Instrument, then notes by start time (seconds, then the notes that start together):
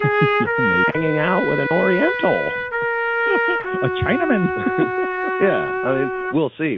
trumpet
0.00 G#4
0.45 A#4
0.93 B4
2.71 A#4
3.64 F#4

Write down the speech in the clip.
yeah, maybe hanging out with an Oriental. a Chinaman. yeah, I mean, we'll see.